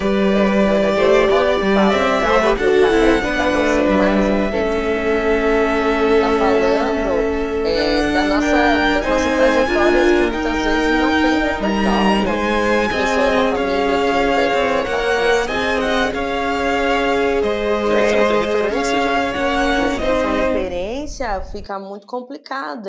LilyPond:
<<
  \new Staff \with { instrumentName = "violin" } { \time 4/4 \tempo 4 = 93 d''2. e''4 | fis''2 e''2~ | e''1 | fis''4 g''4 gis''2 |
g''2 ais''4 gis''4~ | gis''4 f''2 fis''4 | gis''8 fis''8 f''2 dis''4~ | dis''4 f''4 fis''4 dis''4 | }
  \new Staff \with { instrumentName = "violin" } { \time 4/4 b'4. c''8 d''4. c''16 b'16 | a'4 b'2 a'4~ | a'1~ | a'4 ais'4 c''4 ais'4~ |
ais'2. c''4 | dis''4 cis''2. | dis''4 cis''2 c''4~ | c''4 cis''2 c''4 | }
  \new Staff \with { instrumentName = "viola" } { \time 4/4 g'2.~ g'8 a'16 g'16 | fis'8 e'8 d'2 cis'4~ | cis'1 | d'2 dis'4 f'4 |
dis'1 | gis'2. ais'4 | gis'1~ | gis'2 cis'4 dis'4 | }
  \new Staff \with { instrumentName = "cello" } { \time 4/4 g4. a8 b8 g8 c'8 a8 | d'8 c'8 b8 a8 g4 a4~ | a1 | d'2 c'4 d'4 |
dis'2 g4 gis4 | c'4 cis'4. c'8 ais4 | c'4 cis'2 gis4~ | gis4 cis'4 ais4 c'4 | }
>>